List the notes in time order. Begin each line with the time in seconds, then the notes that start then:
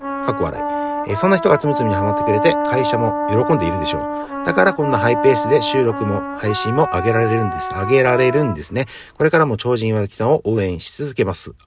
0.00 C#4
0.54 D4
1.10 E4
1.63 D4
4.27 C#4
4.79 D4
5.90 C#4
6.44 F#4
8.04 E4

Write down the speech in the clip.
かっこ笑い。えー、そんな人がつむつむにハマってくれて、会社も喜んでいるでしょう。だからこんなハイペースで収録も配信も上げられるんです。上げられるんですね。これからも超人和木さんを応援し続けます。